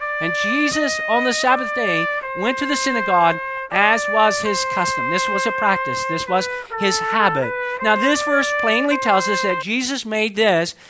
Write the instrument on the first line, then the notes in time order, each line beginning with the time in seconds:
trumpet
0.00 D5
0.71 D#5
1.47 D5
2.22 C5
3.70 D5
4.44 C5
6.27 B4
6.70 A4
7.41 B4
7.78 C5
8.13 D5
8.90 C5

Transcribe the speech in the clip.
And Jesus, on the Sabbath day, went to the synagogue as was his custom. This was a practice, this was his habit. Now, this verse plainly tells us that Jesus made this